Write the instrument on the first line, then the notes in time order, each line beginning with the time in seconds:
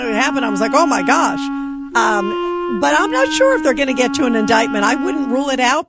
clarinet
0.00 C#4
1.91 F4
2.85 D#4
3.82 C#4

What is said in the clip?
it happened, I was like, oh my gosh. Um, but I'm not sure if they're going to get to an indictment. I wouldn't rule it out